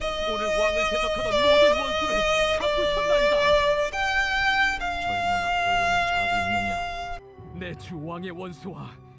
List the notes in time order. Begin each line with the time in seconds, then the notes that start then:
0.00 D#5
1.31 D5
1.72 D#5
2.61 D5
3.92 G5
4.79 F5